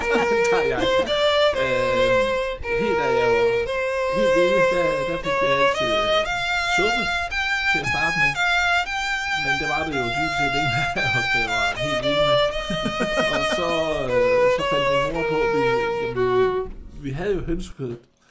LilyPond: \new Staff \with { instrumentName = "violin" } { \time 4/4 \tempo 4 = 115 ais'4. c''8 d''4 c''4~ | c''4 ais'2 c''4~ | c''2 cis''4 dis''4 | f''2 g''4 gis''4 |
f''4 g''2 f''4~ | f''4 g''4 f''8 dis''8 d''4 | dis''2. b'4 | cis''4 ais'2 fis'4 | }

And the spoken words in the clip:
den tager jeg. Øh, helt da jeg var helt lille, der, der fik vi altid øh, suppe til at starte med. Men det var det jo dybest set en af os, der var helt vild med. og så, øh, så fandt min mor på, at vi, jamen, vi havde jo hønsekød,